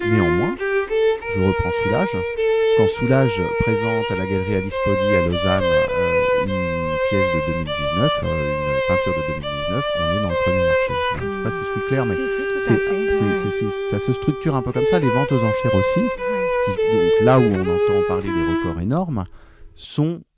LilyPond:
\new Staff \with { instrumentName = "violin" } { \time 4/4 \tempo 4 = 102 f'4 g'8 a'8 ais'2 | a'4 ais'2. | c''4 d''8 c''8 b'4 c''4~ | c''4 d''4 c''2 |
d''4. c''4 b'8 g'4~ | g'1~ | g'4 a'8 b'8 c''4. b'8~ | b'8 a'4 gis'16 fis'16 gis'4 e'4 | }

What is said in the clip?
Néanmoins, je reprends Soulage. Quand Soulage présente à la galerie Alice Poli à Lausanne euh, une pièce de 2019, euh, une peinture de 2019, on est dans le premier marché. Je ne sais pas Mm. si je suis clair, mais Si, si, tout à fait. Ouais, ça se structure un peu comme ça. Les ventes aux enchères aussi, ouais. qui, donc là où on entend parler des records énormes, sont